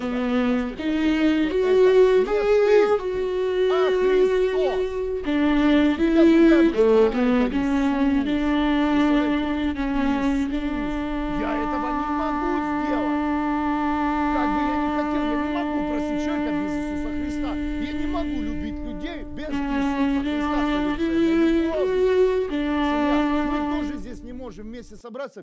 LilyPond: \new Staff \with { instrumentName = "viola" } { \time 4/4 \tempo 4 = 80 b4 dis'4 fis'4 gis'4 | fis'2. d'4 | e'4 a8 b8 cis'4 d'4~ | d'4 cis'4 d'2~ |
d'1~ | d'1~ | d'2 cis'4 d'4 | e'4 fis'4 d'2 | }